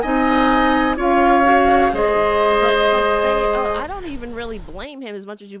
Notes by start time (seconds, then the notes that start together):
0.00 C4 D#4 D#5 G#5
0.96 C#4 F4 C#5 F5
1.43 F#4
1.92 G#3 G#4 C5 D#5